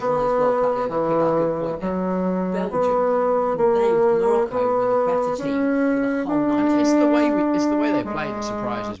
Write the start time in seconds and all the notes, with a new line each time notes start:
0.00 B3
0.88 E3
1.80 F#3
2.70 B3
3.57 A#3
4.50 B3
5.37 C#4
6.26 D4
8.04 G#3